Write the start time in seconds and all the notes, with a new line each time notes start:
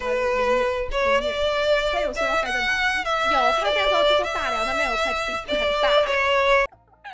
0.00 B4
0.91 C#5
1.21 D5
2.15 E5
2.45 F#5
3.05 E5
3.64 D5
4.23 E5
5.48 D5
6.06 C#5